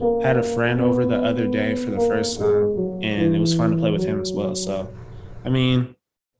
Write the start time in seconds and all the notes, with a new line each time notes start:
0.00 A#3
0.77 B3
1.96 A#3
2.39 G#3
2.75 F#3
3.16 E3
3.96 F#3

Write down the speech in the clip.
I had a friend over the other day for the first time, and it was fun to play with him as well. So, I mean,